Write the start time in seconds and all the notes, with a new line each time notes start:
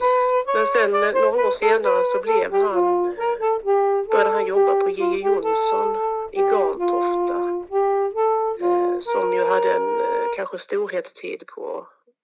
0.00 B4
0.44 C#5
0.91 D5
1.12 C5
1.35 B4
1.60 A4
1.81 B4
2.24 A4
2.48 G4
2.70 F4
3.17 A#4
3.38 A4
3.62 G4
4.06 A4
4.51 G4
4.95 F4
5.19 G4
5.40 A4
6.31 G4
6.74 F4
7.68 G4
8.12 A4
8.57 F4
9.05 A#4